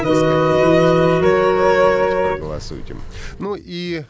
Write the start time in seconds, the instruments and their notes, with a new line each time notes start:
0.00 tuba D#3, clarinet F#4, flute B4, violin D#5
0.62 tuba E3
1.20 tuba F#3, flute A#4, violin C#5